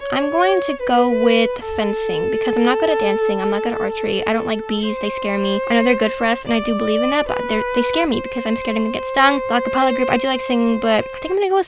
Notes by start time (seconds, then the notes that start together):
0.00 C#5
0.79 B4
1.60 A4
4.82 C5
6.46 D5
7.26 B4
8.10 C5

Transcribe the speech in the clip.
I'm going to go with fencing because I'm not good at dancing. I'm not good at archery. I don't like bees. They scare me. I know they're good for us and I do believe in that, but they scare me because I'm scared I'm going to get stung. The acapella group, I do like singing, but I think I'm going to go with